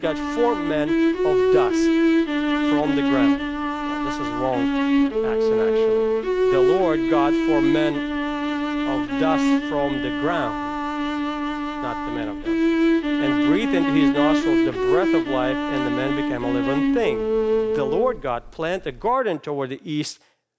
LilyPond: \new Staff \with { instrumentName = "viola" } { \time 4/4 \tempo 4 = 106 d'4. e'8 fis'4 e'4 | d'4 cis'4 d'2 | cis'4 a2 fis'4 | e'2 d'2 |
cis'4 d'2.~ | d'2 e'4 d'4 | cis'4 d'8 e'8 fis'8 e'8 d'4~ | d'4 cis'4 a2 | }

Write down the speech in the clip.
God, formed man of dust from the ground. Well, this is wrong accent actually. The Lord God formed men of dust from the ground, not the man of dust and breathed into his nostrils the breath of life, and the man became a living thing. The Lord God planted a garden toward the east